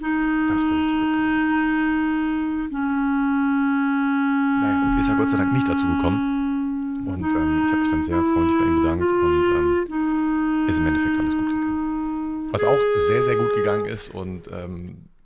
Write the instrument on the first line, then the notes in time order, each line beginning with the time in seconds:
clarinet
0.00 D#4
2.70 C#4
7.19 D#4
8.08 E4
8.97 F4
9.87 D#4
12.55 G#4